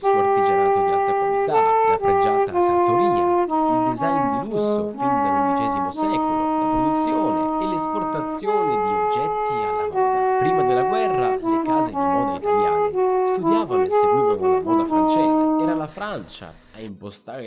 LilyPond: \new Staff \with { instrumentName = "saxophone" } { \time 4/4 \tempo 4 = 121 g'2. a'4 | g'4 f'2 dis'4 | cis'4 gis4 cis'2 | dis'1~ |
dis'4 gis'2. | fis'2. e'8 dis'8 | cis'4 gis'4 fis'4 e'8 fis'8 | gis'4 fis'8 e'8 dis'2 | }